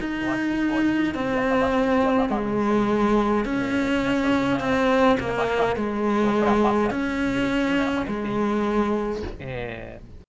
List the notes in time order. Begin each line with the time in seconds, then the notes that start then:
0.00 D#4
1.14 C4
2.29 G#3
3.45 C#4
4.59 C4
5.19 A#3
5.76 G#3
6.90 C#4
8.07 G#3